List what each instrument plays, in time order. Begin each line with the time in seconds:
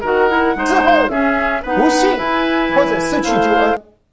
0.00 bassoon D#3, clarinet F#4, oboe A#4, flute F#5
0.28 clarinet E4
0.55 bassoon G#3, clarinet D#4, oboe C5
1.08 bassoon C#4, clarinet C#4, oboe G#4, flute E5
1.62 bassoon B3, clarinet D#4, oboe B4, flute F#5
2.15 clarinet E4, bassoon E4, flute G#5
2.68 bassoon E3
3.23 bassoon A3, oboe C5, flute F5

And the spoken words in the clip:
之后不信或者失去救恩？